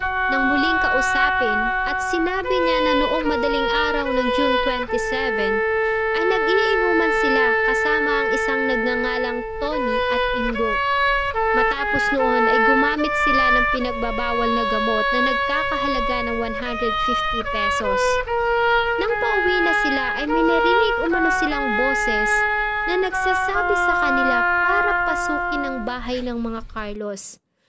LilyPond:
\new Staff \with { instrumentName = "oboe" } { \time 4/4 \tempo 4 = 74 fis'2. b'4 | ais'4 b'4 a'2~ | a'1 | b'4 cis''4 a'8 gis'8 a'4 |
d''4 cis''2.~ | cis''8 dis''4 cis''8 b'8 ais'4 gis'8~ | gis'4 ais'4 fis'8 gis'4.~ | gis'8 fis'8 f'2. | }